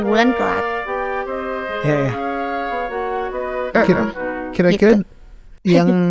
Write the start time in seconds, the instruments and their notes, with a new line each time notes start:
0.00 bassoon A#3, oboe D5, flute F5
0.06 clarinet A#4
0.85 bassoon B3, clarinet G4, flute G5
1.25 bassoon C4, oboe C5, flute D#5
1.68 bassoon G#3, clarinet G#4
2.07 bassoon C#4, oboe C#5, flute F5
2.69 bassoon B3
2.88 bassoon A#3, clarinet F#4, flute F#5
3.30 bassoon B3, oboe B4, flute D#5
3.72 bassoon F#3, clarinet E4, oboe A#4, flute C#5
4.12 bassoon B2, clarinet D#4, oboe F#4, flute B4